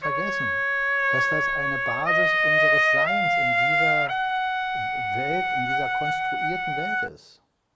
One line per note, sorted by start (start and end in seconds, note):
0.02 2.05 C#5
2.05 3.06 D#5
3.06 4.07 F5
4.08 7.08 F#5